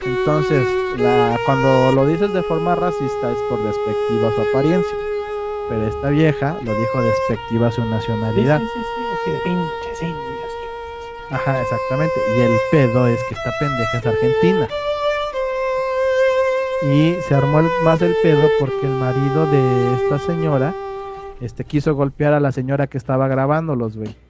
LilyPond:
\new Staff \with { instrumentName = "violin" } { \time 4/4 \tempo 4 = 90 fis'4. gis'8 ais'4 gis'4~ | gis'1~ | gis'2 c''4 ais'4~ | ais'1~ |
ais'4 c''2. | e''4 a'4 d''4 c''4~ | c''2 b'4 a'4 | g'1 | }